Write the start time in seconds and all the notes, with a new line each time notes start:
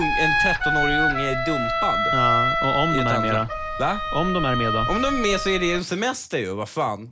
0.00 G#5
0.60 F#5
1.14 E5
3.49 D#5